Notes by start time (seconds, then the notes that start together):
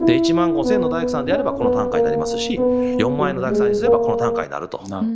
0.00 E4
0.63 B3
1.28 C#4
1.60 B3
1.91 A#3
2.56 B3
3.18 F#3
3.49 G#3
3.83 A#3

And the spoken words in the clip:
で1万5000円の大工さんであればこの単価になりますし4万円の大工さんにすればこの単価になると、ど。